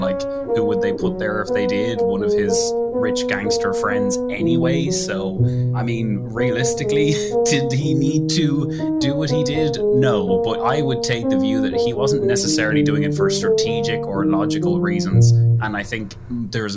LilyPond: \new Staff \with { instrumentName = "tuba" } { \time 4/4 \tempo 4 = 123 cis'4 ais4 fis4 b4 | ais8 gis8 ais4 b4 ais4 | b4 e4 fis4 b,4~ | b,4 b8 ais8 gis4 ais4 |
dis2 dis'8 cis'8 b8 ais8 | gis4 ais2 c'4 | ais8 gis8 g8 dis8 d4 g8 a8 | ais4 dis4 f4 ais,4 | }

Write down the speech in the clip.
like, who would they put there if they did? One of his rich gangster friends anyway. So, I mean, realistically, did he need to do what he did? No, but I would take the view that he wasn't necessarily doing it for strategic or logical reasons. And I think there's